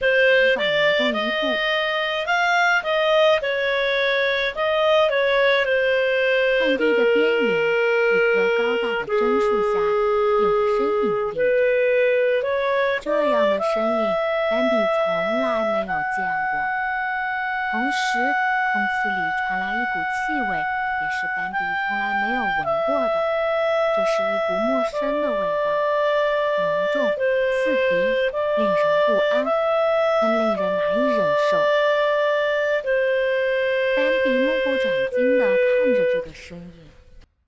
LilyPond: \new Staff \with { instrumentName = "clarinet" } { \time 4/4 \tempo 4 = 53 c''8 d''8 dis''4 f''8 dis''8 cis''4 | dis''8 cis''8 c''4 ais'2 | gis'2 b'4 cis''8 d''8 | e''2 fis''2~ |
fis''2. g''4 | e''2 d''2 | c''4 d''4 e''4 d''4~ | d''4 c''2 b'4 | }